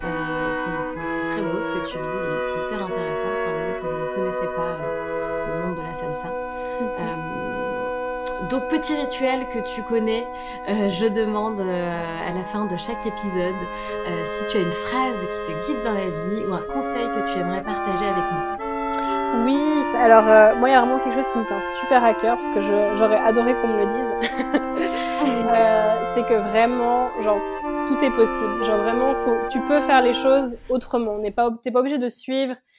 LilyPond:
<<
  \new Staff \with { instrumentName = "flute" } { \time 4/4 \tempo 4 = 63 b'4. cis''8 dis''4 e''4 | dis''4 e''4 fis''2~ | fis''1~ | fis''8 gis''2 dis''4.~ |
dis''4. f''4 g''4 a''8~ | a''8 ais''8 a''8 g''4 a''4.~ | a''8 g''4. f''2 | a''2 g''2 | }
  \new Staff \with { instrumentName = "oboe" } { \time 4/4 fis'4 gis'8 ais'8 b'4 cis''4 | b'1~ | b'1~ | b'4. c''2~ c''8~ |
c''4. cis''4 d''4 e''8~ | e''8 d''4. c''4. d''8~ | d''4. c''2~ c''8~ | c''4 d''2 c''8 ais'8 | }
  \new Staff \with { instrumentName = "clarinet" } { \time 4/4 dis'4 e'4 fis'2~ | fis'4 gis'4 dis'2~ | dis'1~ | dis'2~ dis'8 gis'4.~ |
gis'2~ gis'8 f'4 a'8 | g'8 f'4 g'4 f'4.~ | f'4. e'4 a'4.~ | a'8 g'8 f'2 e'4 | }
  \new Staff \with { instrumentName = "bassoon" } { \time 4/4 b4 e4 b4 ais4 | b4 e4 b2~ | b1~ | b8 gis2.~ gis8~ |
gis4. cis'4 gis4 cis'8~ | cis'8 d'4 e'4 f'8 e'8 d'8 | c'8 ais4 c'4 f4. | f'8 dis'8 d'8 c'8 ais4 c'4 | }
>>